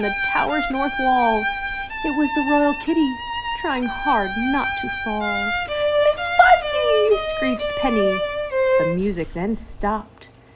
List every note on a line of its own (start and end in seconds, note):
0.00 0.47 G5
0.49 0.73 F5
0.74 1.89 G5
1.89 2.84 A5
2.86 3.80 A#5
3.82 5.20 G5
5.20 5.67 F5
5.68 6.15 D5
6.17 6.61 F5
6.61 7.08 D5
7.10 7.58 D#5
7.59 8.50 D5
8.50 8.97 C5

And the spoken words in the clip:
the tower's north wall. It was the royal kitty, trying hard not to fall. Miss Fussy! screeched Penny. The music then stopped.